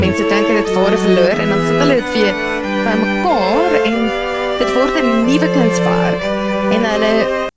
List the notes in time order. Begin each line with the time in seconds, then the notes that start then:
0.00 A3 E4 A4 C#5
0.64 F#3 F#4 D#5
1.30 E3 B3 G#4 E5
1.97 B3 D4 B4 F#5
2.32 A3
2.62 G3 G5
3.26 A3 A4 C5 F5
3.91 B3 G4 D5
4.58 C4 E5
4.91 C5
5.22 F3 A4 D5
6.20 G3 G4 B4
6.84 C4 C5 D#5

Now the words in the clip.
mense dink dit waarde verloor en dan sit hulle dit vir bymekaar en dit word 'n nuwe kunswerk en hulle